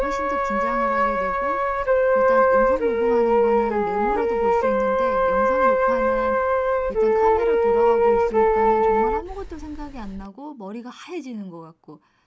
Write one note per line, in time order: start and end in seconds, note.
0.00 1.85 C#5
1.85 2.78 C5
2.79 3.70 A#4
3.70 4.16 G#4
4.16 4.62 A#4
4.62 6.92 C5
6.94 7.38 A4
7.38 8.30 A#4
8.32 9.24 A4